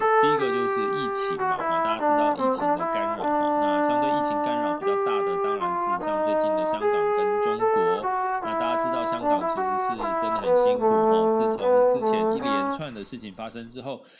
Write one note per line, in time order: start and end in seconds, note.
0.00 0.38 A4
0.38 1.38 G4
1.39 1.59 F#4
1.59 1.99 E4
1.99 2.37 D4
2.37 2.57 C4
2.59 2.79 D4
2.79 3.19 E4
3.22 4.81 D4
4.81 5.59 G4
5.59 5.99 F4
6.00 6.80 D#4
6.80 7.59 G#4
7.59 7.99 A4
8.02 8.42 F#4
8.42 9.21 E4
9.21 9.40 D4
9.40 9.57 E4
9.57 9.97 F#4
10.02 10.42 E4
10.42 10.79 B3
10.79 11.59 A3
11.59 11.99 B3
11.99 12.39 A3
12.40 12.80 C#4